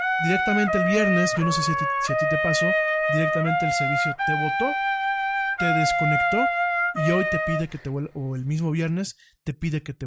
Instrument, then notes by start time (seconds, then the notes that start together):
trumpet
0.00 F#5
0.67 D#5
1.40 C#5
2.07 D#5
3.43 F5
4.18 G5
5.58 F5
6.95 D#5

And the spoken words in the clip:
directamente el viernes, yo no sé si a ti, te pasó, directamente el servicio te votó, te desconectó y hoy te pide que te vuelvas, o el mismo viernes te pide que te